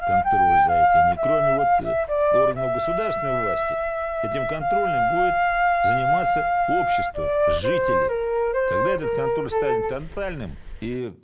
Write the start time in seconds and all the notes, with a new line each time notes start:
0.00 F5
0.24 G5
0.68 F5
1.16 E5
1.58 F5
1.83 E5
2.07 D5
2.55 E5
4.59 F5
7.14 D5
7.62 C5
8.08 A#4
8.53 C5
9.01 A#4
9.50 A4